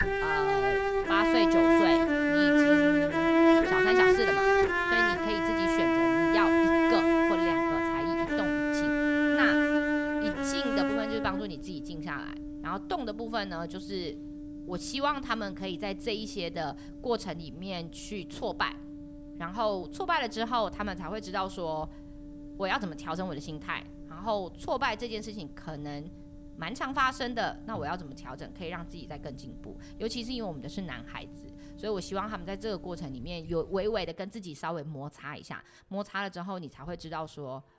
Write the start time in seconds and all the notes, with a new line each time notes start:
0.00 G4
1.05 E4
2.06 D4
3.12 E4
3.65 F#4
4.14 G4
4.66 F4
5.16 E4
8.28 D4
10.35 C#4
11.38 D4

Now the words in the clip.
呃八岁九岁，你已经小三小四了嘛，所以你可以自己选择你要一个或两个才艺，一动一静。那一静的部分就是帮助你自己静下来，然后动的部分呢，就是我希望他们可以在这一些的过程里面去挫败，然后挫败了之后，他们才会知道说我要怎么调整我的心态。然后挫败这件事情可能蛮常发生的，那我要怎么调整，可以让自己再更进步？尤其是因为我们的是男孩子，所以我希望他们在这个过程里面有微微的跟自己稍微摩擦一下，摩擦了之后，你才会知道说